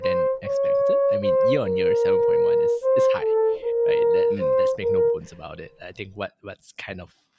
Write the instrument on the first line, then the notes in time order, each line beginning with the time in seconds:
horn
0.00 C5
0.43 C#5
1.21 C5
1.63 A#4
2.81 C5
3.19 A4
3.62 A#4
4.38 C5
4.81 A#4